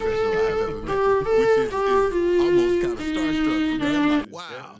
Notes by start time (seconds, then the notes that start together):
0.00 A4
0.87 G4
1.25 A4
1.71 G4
2.11 F4
2.99 D#4
3.79 D4